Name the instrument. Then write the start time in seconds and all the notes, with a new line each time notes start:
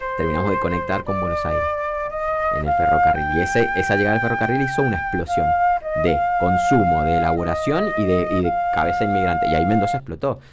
flute
0.00 C5
1.05 D5
2.09 D#5
2.65 F5
3.14 G5
5.27 F5
5.81 D#5
6.06 F5
7.36 D#5
8.43 F5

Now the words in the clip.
terminamos de conectar con Buenos Aires en el ferrocarril. Y ese, esa llegada al ferrocarril hizo una explosión de consumo, de elaboración y de, cabeza inmigrante. Y ahí Mendoza explotó.